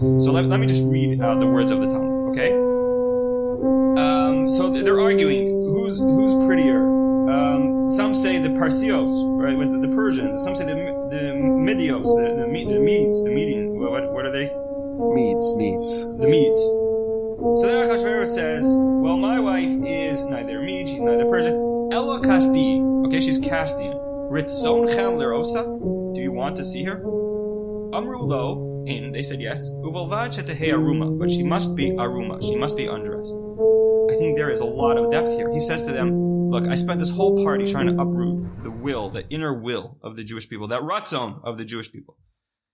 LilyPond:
\new Staff \with { instrumentName = "tuba" } { \time 4/4 \tempo 4 = 50 c4 c'4 b4 c'4 | g4 c'2.~ | c'8 cis'4 c'8 ais8 gis4 cis'8~ | cis'8 ais4 a4 ais4 c'8~ |
c'8 cis'4 ais4 c'4 cis'8~ | cis'8 ais4 fis4 gis4 cis8~ | cis4. dis8 f8 fis8 gis4 | a4 ais4 f4 g8 f8 | }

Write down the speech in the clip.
So let, let me just read out the words of the Talmud, okay? Um, so they're arguing who's, who's prettier. Um, some say the Parsios, right, with the Persians. Some say the, the Midios, the, the, the Medes, the Median. What, what, what are they? Medes, Medes. the Medes. So then Achashverosh says, well, my wife is neither Mede, she's neither Persian. Ella Casti. Okay, she's Castian. Ritzon Cham Lerosa. Do you want to see her? Amru lo. In, they said yes. Uvalvad Chetehe Aruma. But she must be Aruma. She must be undressed. I think there is a lot of depth here. He says to them, look, I spent this whole party trying to uproot the will, the inner will of the Jewish people, that Ratzon of the Jewish people.